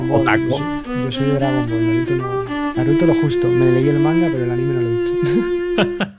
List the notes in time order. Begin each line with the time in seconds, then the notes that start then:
0.00 E4
0.56 D4
0.85 B3
1.13 C4
1.40 D4
1.67 E4
2.06 F4
2.19 G4
2.47 D4
2.74 E4
3.29 F4
3.82 E4
4.36 F4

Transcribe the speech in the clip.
Ball, yo, soy, yo soy de Dragon Ball, Naruto no. Naruto lo justo. Me leí el manga, pero el anime no lo he visto.